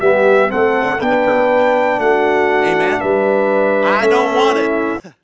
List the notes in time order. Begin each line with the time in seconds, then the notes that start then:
0.00 G3 B3 G4 E5
0.48 A3 C4 A4 F#5
1.00 B3 D4 B4 G5
1.98 A3 F#4 F#5
3.00 G3 B4 E5
3.99 A3 C#4 A4
4.50 E4